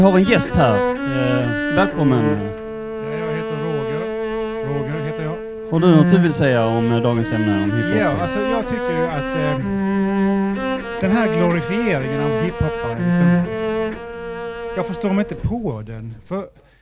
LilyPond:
\new Staff \with { instrumentName = "cello" } { \time 4/4 \tempo 4 = 125 d'8 cis'8 b4 cis'4 d'4 | d4 a2.~ | a1 | f4 ais2 dis'4 |
d'4 c'4 b4 c'4 | g2 c'8 ais8 a4 | ais4 a4 ais4 f4 | a4 ais2. | }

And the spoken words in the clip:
har en gäst här. Eh, välkommen. eh. Ja, jag heter Roger. Roger heter jag. Har du något du vill säga om eh, dagens ämne, om hiphop? Ja, alltså jag tycker ju att eh, den här glorifieringen av hiphoppare liksom, jag förstår mig inte på den. För